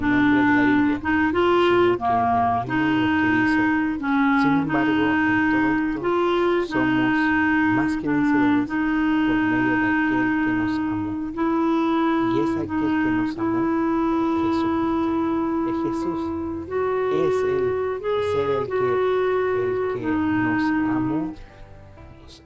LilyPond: \new Staff \with { instrumentName = "clarinet" } { \time 4/4 \tempo 4 = 90 d'4. dis'8 f'4 ais4 | dis'2 cis'4 dis'4~ | dis'4 f'4 dis'2 | d'4 dis'2.~ |
dis'4 e'2 dis'4 | e'1~ | e'4 fis'2 gis'4 | fis'2 dis'2 | }